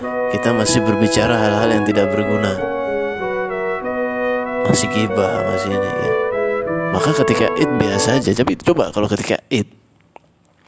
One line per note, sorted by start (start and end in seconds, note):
0.00 0.63 B3
0.00 0.64 F#4
0.00 1.90 B4
0.00 0.65 D#5
0.64 1.57 E4
0.64 1.59 E4
0.64 1.90 G#5
1.57 1.92 D#4
1.57 1.89 F#4
1.90 2.23 C#4
1.90 2.55 G#4
1.90 3.18 C#5
1.90 2.54 E5
2.24 2.56 B3
2.55 2.85 A#3
2.55 3.18 C#4
2.55 3.50 F#5
2.85 3.17 G#3
3.17 3.80 F#3
3.17 6.33 F#4
3.17 3.48 B4
3.48 3.79 A#4
3.48 3.81 E5
3.81 5.07 B3
3.81 5.06 B4
3.81 4.45 D#5
4.45 5.08 E5
5.06 5.70 A#3
5.06 5.67 C#5
5.06 5.37 F#5
5.37 5.68 E5
5.67 6.02 B3
5.67 6.93 B4
5.67 6.31 D5
6.02 6.31 A3
6.31 6.63 G#3
6.31 7.59 E4
6.31 6.63 E5
6.66 6.97 E3
6.66 6.96 D5
6.96 7.28 A3
6.96 8.22 A4
6.96 7.59 C#5
7.30 7.59 B3
7.59 7.91 D4
7.59 7.92 F#4
7.59 7.90 B4
7.90 8.23 B3
7.90 8.24 D4
7.90 8.06 C#5
8.07 8.23 D5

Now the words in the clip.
Kita masih berbicara hal-hal yang tidak berguna. Masih gibah masih ini ya. Maka ketika id biasa aja tapi coba kalau ketika id